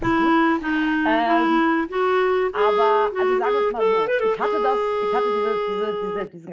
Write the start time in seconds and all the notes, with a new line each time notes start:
0.01 E4
0.60 D#4
1.25 E4
1.88 F#4
2.53 G#4
3.11 F#4
3.41 G#4
3.76 A4
4.07 B4
4.20 A4
4.39 G#4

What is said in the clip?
ist gut. Ähm, aber also sagen wir es mal so, ich hatte das, ich hatte diese, diese, diese, diesen